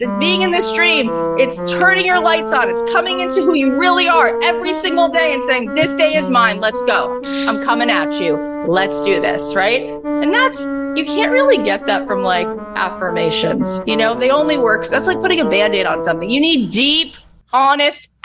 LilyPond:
\new Staff \with { instrumentName = "bassoon" } { \time 4/4 \tempo 4 = 117 g4 a4 e4 f4 | a4 ais4 c'4 cis'4 | ais4 dis'8 cis'8 b4 cis'4 | fis4 b4 cis'4 d'4~ |
d'4 d2~ d8 d'8~ | d'8 cis'4 d'4. cis'8 b8 | a8 gis4 a4 fis8 d8 b,8 | e4 a,4 dis4 e4 | }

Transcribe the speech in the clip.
It's being in the stream. It's turning your lights on. It's coming into who you really are every single day and saying, this day is mine. Let's go. I'm coming at you. Let's do this. Right. And that's, you can't really get that from like affirmations. You know, they only work. That's like putting a band-aid on something. You need deep, honest,